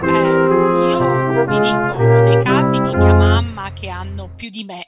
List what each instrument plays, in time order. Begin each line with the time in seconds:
0.00 tuba E3, trombone C4, horn G4, trumpet C5
0.24 trumpet A#4
0.49 tuba F3, trumpet G#4
0.72 horn F4
0.98 tuba C3, trumpet G4
1.23 horn E4
1.33 trombone A#3
1.45 tuba C#3, trombone G#3, horn F4, trumpet F4
1.95 tuba A#2, trombone A#3, horn C#4, trumpet G4
2.44 tuba C3, trombone G3, horn C4, trumpet E4
2.93 tuba F2, trombone G#3, trumpet F4